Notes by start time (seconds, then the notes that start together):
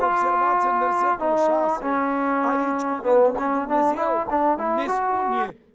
0.00 F4
1.19 D#4
1.81 C#4
3.02 B3
3.38 C#4
3.68 D4
3.95 E4
4.30 D4
4.58 E4
4.87 F#4